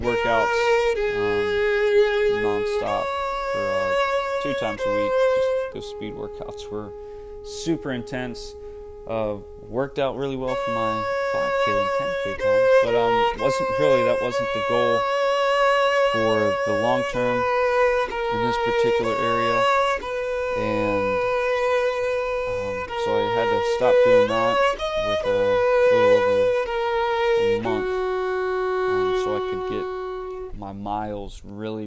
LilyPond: \new Staff \with { instrumentName = "violin" } { \time 4/4 \tempo 4 = 63 ais'4 gis'2 cis''4~ | cis''4 c''4 gis'2~ | gis'2. cis''4~ | cis''4 c''8 ais'8 c''4 cis''4~ |
cis''2 b'4 ais'4 | cis''4 b'2. | ais'4 b'8 cis''8 dis''8 b'4. | ais'4 fis'2. | }